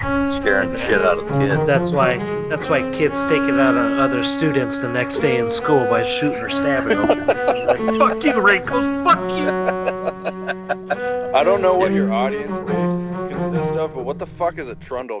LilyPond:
\new Staff \with { instrumentName = "double bass" } { \time 4/4 \tempo 4 = 137 cis'4 c'4 gis4 cis8 dis8 | f8 fis8 gis4 c'4 cis'4~ | cis'2.~ cis'8. ais16~ | ais8. b2 cis'4 d'16~ |
d'8. b4 a4 b4 cis'16~ | cis'8. fis2.~ fis16~ | fis4 b4 ais8 gis8 g4 | gis8 fis8 f4 fis8 f8 dis4 | }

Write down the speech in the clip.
scaring the shit out of the kid. That's why that's why kids take it out on other students the next day in school by shooting or stabbing them. like, fuck you, wrinkles. Fuck you. I don't know what your audience base consists of, but what the fuck is a trundle?